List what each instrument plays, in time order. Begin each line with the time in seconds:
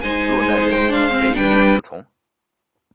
0.00 cello G#3, viola D#4, violin C5 G#5
0.70 violin G5
0.89 viola D4, violin F5
1.10 viola C4
1.34 cello G3, viola D4, violin B4 G5